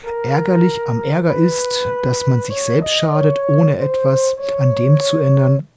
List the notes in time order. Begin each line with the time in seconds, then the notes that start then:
0.03 A#4
1.26 B4
2.49 C#5
2.81 D#5
3.12 C#5
3.77 C5
4.37 C#5